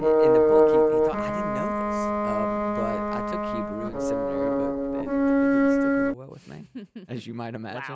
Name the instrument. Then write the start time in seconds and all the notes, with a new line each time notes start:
bassoon
0.00 D#3
1.12 G#3
3.92 C#3
5.04 C#4